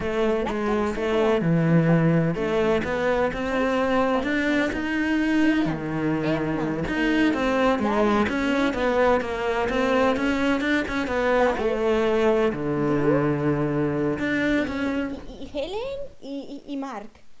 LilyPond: \new Staff \with { instrumentName = "cello" } { \time 4/4 \tempo 4 = 127 a4 gis4 a4 e4~ | e4 a4 b4 c'4~ | c'4 d'4 dis'2 | dis2~ dis8 dis'4 c'8~ |
c'8 gis4 cis'4 b4 ais8~ | ais8 c'4 cis'4 d'8 cis'8 b8~ | b8 a2 d4.~ | d2 d'4 cis'4 | }